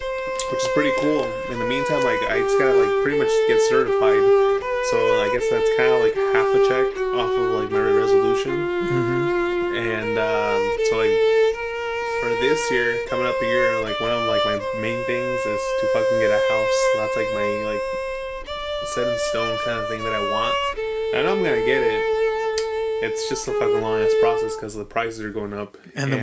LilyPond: \new Staff \with { instrumentName = "violin" } { \time 4/4 \tempo 4 = 78 c''2 b'4 g'4 | a'4 g'4 b'4 a'4 | g'4 fis'4 g'4 f'4~ | f'4 ais'4 a'4 ais'4~ |
ais'4 c''4 d''4 c''4~ | c''1 | d''2 cis''4 a'4~ | a'2~ a'8 gis'8 a'4 | }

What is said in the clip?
which is pretty cool. In the meantime, like I just gotta like pretty much get certified. So I guess that's kind of like half a check off of like my resolution. Mm-hmm. And um, so like for this year, coming up a year, like one of like my main things is to fucking get a house. That's like my like set in stone kind of thing that I want. I know I'm gonna get it. It's just a fucking long ass process because the prices are going up And the